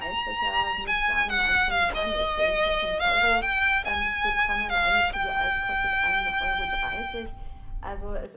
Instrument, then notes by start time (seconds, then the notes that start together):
violin
0.00 A#5
0.87 G#5
1.29 F#5
1.70 F5
1.94 D#5
2.99 F5
3.41 G5
3.84 G#5
4.69 F5
5.12 G5